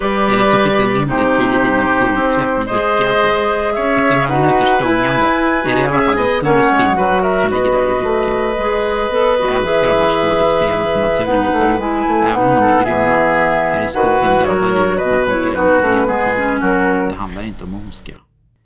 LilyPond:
<<
  \new Staff \with { instrumentName = "flute" } { \time 4/4 \tempo 4 = 112 d''2 c''2~ | c''4 dis''2 e''4 | fis''4 gis''2. | fis''4. e''8 dis''2~ |
dis''2 e''2~ | e''4 fis''4 gis''4 fis''4 | e''2 fis''4 cis''4 | dis''8 cis''8 b'2 ais'4 | }
  \new Staff \with { instrumentName = "oboe" } { \time 4/4 b'2 g'2~ | g'4 c''2 cis''4 | b'2. e''8 dis''8 | cis''4 b'8 ais'8 b'2~ |
b'1~ | b'2.~ b'8 a'8 | gis'2 b'4 ais'4 | b'4 fis'4 gis'4 fis'4 | }
  \new Staff \with { instrumentName = "clarinet" } { \time 4/4 g'2 dis'2~ | dis'4 gis'2. | fis'4 e'4. fis'8 gis'4 | cis'4 fis'2. |
gis'4 a'8 fis'8 gis'2~ | gis'4 dis'4 e'4 dis'4 | b2 fis'2~ | fis'8 e'8 dis'8 cis'8 b8 cis'4. | }
  \new Staff \with { instrumentName = "bassoon" } { \time 4/4 g2 c2 | c'4 gis2 cis'4 | dis'4 e'4. dis'8 cis'8 b8 | ais8 gis8 fis4 b4 a4 |
gis4 b4 e2~ | e4 b8 a8 gis8 a8 b4 | e2 dis8 e8 fis4 | b,4 b8 a8 gis4 fis4 | }
>>